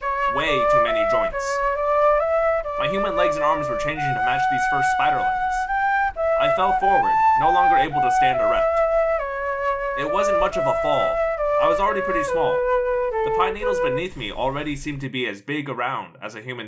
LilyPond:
\new Staff \with { instrumentName = "flute" } { \time 4/4 \tempo 4 = 137 cis''4 d''4 e''4 cis''4 | d''4 e''4 d''2~ | d''4 fis''2.~ | fis''4 g''4 e''4 fis''8 g''8 |
a''4 g''4 fis''4 e''4~ | e''4 cis''2 d''4 | e''2 d''4 cis''4 | b'2 a'4 b'4 | }